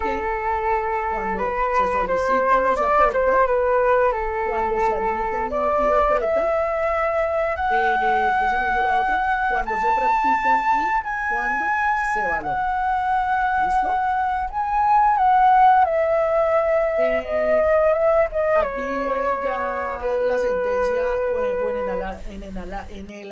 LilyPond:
\new Staff \with { instrumentName = "flute" } { \time 4/4 \tempo 4 = 87 a'2 b'4 c''4 | d''8 c''8 b'4 a'2 | d''4 e''2 fis''4~ | fis''2 a''2 |
gis''2 fis''2~ | fis''4 gis''4 fis''4 e''4~ | e''4 dis''4 e''8 dis''8 cis''4~ | cis''4 b'2. | }